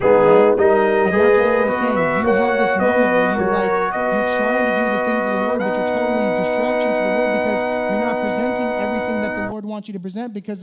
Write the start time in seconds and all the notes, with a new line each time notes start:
0.00 G#3 B3 D#4 G#4
0.57 G3 D#4 A#4 D#5
1.11 G#3 G#4 B4
1.39 A#3
1.67 B3 F#4
1.95 E5
2.23 A#3 C#5 F#5
2.79 B3 B4 D#5
3.34 F#3 A#4 C#5
3.91 B3 B4 D#5
5.59 D#4 F#5